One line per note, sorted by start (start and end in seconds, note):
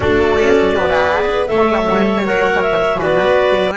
0.00 0.38 D4
0.00 1.11 F#4
0.00 0.75 A4
0.00 1.47 D5
0.38 0.74 C#4
0.74 1.49 B3
0.74 1.50 B4
1.12 1.46 G#4
1.46 1.88 A3
1.46 2.21 A4
1.46 3.00 C#5
1.46 2.22 E5
1.90 2.24 G3
2.24 2.99 F#3
2.24 2.97 A#4
2.24 2.62 F#5
2.62 2.99 E5
2.97 3.71 B3
2.97 3.71 F#4
2.97 3.71 B4
2.97 3.71 D5